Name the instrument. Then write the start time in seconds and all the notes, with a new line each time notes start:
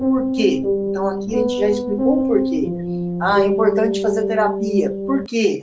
tuba
0.00 C4
0.63 G3
1.32 B3
1.98 C4
2.63 F3
3.31 G3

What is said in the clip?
Por quê? Então aqui a gente já explicou o porquê. Ah, é importante fazer terapia. Por quê?